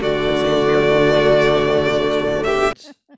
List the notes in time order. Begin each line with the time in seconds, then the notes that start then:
0.00 D3 A3 F#4 D5
2.43 G4 E5